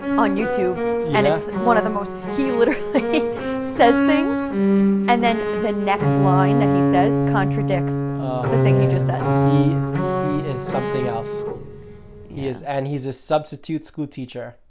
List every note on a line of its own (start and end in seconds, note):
0.00 0.38 C#4
0.40 0.75 B3
0.75 1.12 A#3
1.15 1.52 G#3
1.53 2.27 F#3
2.27 2.99 G#3
2.99 3.37 A#3
3.39 3.76 C4
3.77 4.50 C#4
4.50 5.25 G3
5.26 6.00 G#3
6.00 8.44 C#3
8.45 9.20 C3
9.22 9.95 C#3
9.95 10.70 F#3
10.72 11.47 G#3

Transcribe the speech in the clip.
on YouTube, and it's one of the most. He literally says things, and then the next line that he says contradicts Oh, the thing he just said. He he is something else. He is, and he's a substitute school teacher.